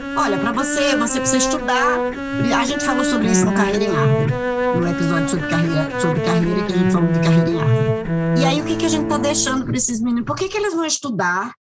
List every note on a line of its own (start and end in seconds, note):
0.00 0.54 C#4
0.57 1.08 D4
1.08 1.59 C4
1.59 2.12 B3
2.15 2.68 C#4
2.70 3.22 D4
3.22 3.47 F#3
3.47 3.74 G3
3.75 4.29 A3
4.29 4.82 B3
4.82 5.36 C#4
5.39 5.66 D4
5.67 5.90 C#4
5.90 6.16 B3
6.16 6.42 A3
6.44 6.70 G#3
6.70 6.97 F#3
6.98 7.51 E3
7.51 8.05 A3
8.07 8.57 E3
8.57 9.64 A2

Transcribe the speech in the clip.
Olha, para você, você precisa estudar. A gente falou sobre isso no Carreira em Árvore, no episódio sobre carreira, sobre carreira que a gente falou de carreira em árvore. E aí, o que, que a gente está deixando para esses meninos? Por que, que eles vão estudar